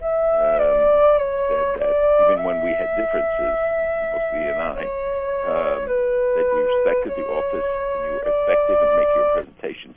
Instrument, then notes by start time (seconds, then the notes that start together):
flute
0.00 E5
0.59 D5
1.17 C#5
1.79 D5
2.36 E5
4.73 C#5
5.87 B4
7.06 C#5
8.23 D5